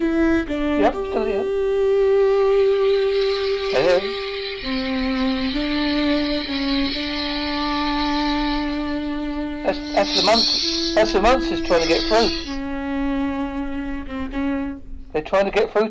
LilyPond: \new Staff \with { instrumentName = "viola" } { \time 4/4 \tempo 4 = 130 e'4 d'4 g'2~ | g'1~ | g'2 c'2 | d'2 cis'4 d'4~ |
d'1~ | d'2. e'4~ | e'2. cis'4~ | cis'2~ cis'8 c'8 cis'4 | }